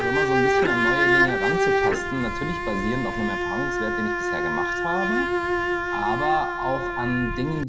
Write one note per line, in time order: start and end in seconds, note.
0.00 0.64 G4
0.65 1.28 F4
1.28 1.91 G4
1.93 7.63 F4